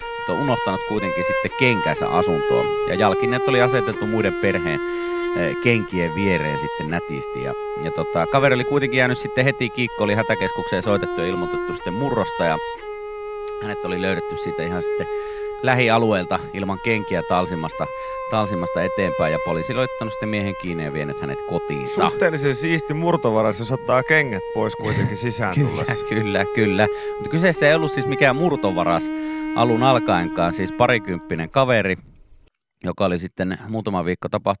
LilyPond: \new Staff \with { instrumentName = "violin" } { \time 4/4 \tempo 4 = 61 ais'4 c''8 ais'8 gis'4 g'4 | f'2 ais'4 gis'4~ | gis'2 ais'4 f'4 | ais'4 gis'2.~ |
gis'4 ais'4 c''2~ | c''4 gis'2. | ais'2 gis'2 | g'4 dis'2. | }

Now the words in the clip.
mutta unohtanut kuitenkin sitten kenkänsä asuntoon. Ja jalkineet oli asetettu muiden perheen eh, kenkien viereen sitten nätisti. Ja, ja tota, kaveri oli kuitenkin jäänyt sitten heti kiikko, oli hätäkeskukseen soitettu ja ilmoitettu sitten murrosta. Ja hänet oli löydetty siitä ihan sitten lähialueelta ilman kenkiä talsimasta, talsimasta eteenpäin ja poliisi oli ottanut sitten miehen kiinni ja vienyt hänet kotiinsa. Suhteellisen siisti murtovaras, jos ottaa kengät pois kuitenkin sisään Kyllä, tullessa. kyllä, kyllä. Mutta kyseessä ei ollut siis mikään murtovaras alun alkaenkaan, siis parikymppinen kaveri, joka oli sitten muutama viikko